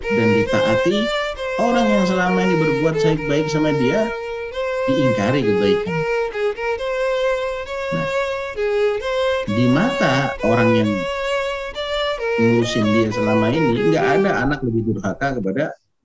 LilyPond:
\new Staff \with { instrumentName = "violin" } { \time 4/4 \tempo 4 = 133 ais'4 c''4 d''4 c''4~ | c''4 ais'4. a'8 ais'4~ | ais'2 c''2 | gis'4 ais'4 gis'8 ais'8 c''4~ |
c''4 cis''2 gis'4 | c''4 cis''2 b'4 | cis''2 d''4 ais'4 | dis''8 cis''8 b'4 ais'8 gis'8 g'4 | }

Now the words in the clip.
dan ditaati. Orang yang selama ini berbuat baik-baik sama dia diingkari kebaikan. Nah, di mata orang yang ngurusin dia selama ini, nggak ada anak lebih durhaka kepada